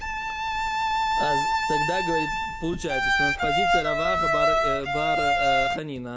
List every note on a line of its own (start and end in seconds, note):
0.00 2.88 A5
2.88 3.37 G5
3.39 3.84 F5
3.84 4.80 E5
4.85 5.78 F5